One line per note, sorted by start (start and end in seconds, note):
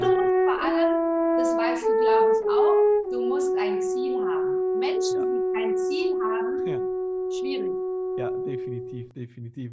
0.00 0.59 F#4
0.62 1.82 E4
1.82 2.42 A4
2.42 3.03 G#4
3.03 9.09 F#4